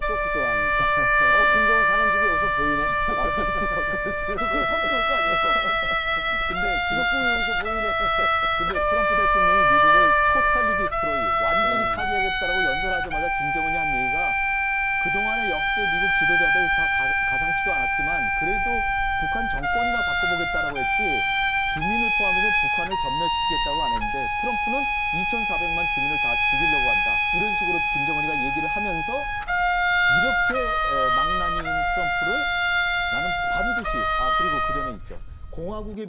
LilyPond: \new Staff \with { instrumentName = "oboe" } { \time 4/4 \tempo 4 = 55 d''1 | e''2 f''4 e''4 | d''2 e''4 fis''4 | g''1~ |
g''2 f''4 g''4 | gis''4 ais''4 gis''2~ | gis''2. f''4 | dis''4 f''2 dis''4 | }